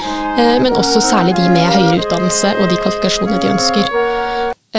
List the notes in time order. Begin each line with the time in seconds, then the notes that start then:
0.00 G#3 D#4 C5 G#5
0.66 A#3 C#4 A#4 F#5
0.98 C4 D#4
1.29 C#4 F4 G#4 F5
1.64 G4 A#4
1.94 G#3 G#4 C5 D#5
3.23 C#4 C#5 F5
3.55 C4
3.90 A#3 A#4 F#5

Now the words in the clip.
eh, men også særlig de med høyere utdannelse og de kvalifikasjonene de ønsker.